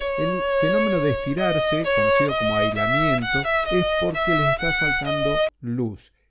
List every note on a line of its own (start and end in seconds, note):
0.00 1.37 C#5
1.37 1.83 D#5
1.84 2.28 C#5
2.28 2.74 D#5
2.75 3.21 E5
3.21 3.44 F#5
3.44 3.65 E5
3.65 4.11 D#5
4.14 4.58 E5
4.58 5.04 F#5
5.05 5.49 D#5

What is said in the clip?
El fenómeno de estirarse, conocido como aislamiento, es porque les está faltando luz.